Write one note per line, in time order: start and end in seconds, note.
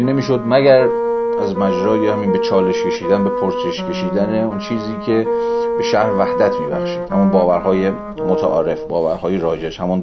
0.00 0.74 G#3
0.77 1.51 A#3
1.53 2.24 B3
2.24 2.98 A#3
3.00 3.74 B3
3.76 4.48 F#3
4.48 5.22 G#3
5.23 5.97 A#3
5.97 6.70 B3
6.70 7.07 F3
7.08 7.45 G3
7.47 8.15 G#3
8.15 8.89 D#3